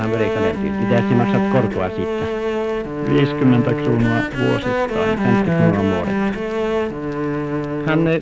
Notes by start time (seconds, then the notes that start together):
0.00 A3
0.54 G3
1.73 A3
2.85 D3
4.01 D4
4.34 C#4
4.62 B3
4.89 A3
5.17 G3
5.45 E3
5.76 A3
6.04 G3
6.34 A3
6.90 D3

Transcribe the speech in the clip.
han beräkna den till? Mitä se maksat korkoa sitten? 50 kronor vuosittain. 50 kronor om året. Han eh,